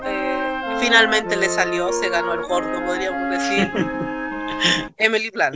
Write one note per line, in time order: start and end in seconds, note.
0.00 0.64 C4
0.00 0.62 D#4
0.00 1.21 C5
0.00 0.62 G5
0.62 1.23 A3
0.62 1.22 C4
0.62 1.23 F5
1.21 1.85 F3
1.21 2.44 F4
1.21 1.82 A4
1.21 1.86 D#5
1.84 2.46 A#3
1.84 2.45 A#4
1.84 2.47 C#5
2.44 3.08 C4
2.44 3.05 D#4
2.44 4.30 G#4
2.44 2.78 D#5
2.79 2.93 F5
2.93 3.08 F#5
3.05 3.67 C#4
3.05 3.69 C#4
3.05 3.66 F5
3.66 4.30 C4
3.66 4.88 D#4
3.66 4.88 G#5
4.30 4.88 G#3
4.30 4.88 C5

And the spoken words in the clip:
Eh, finalmente le salió, se ganó el gordo, podríamos decir. Emily Blunt.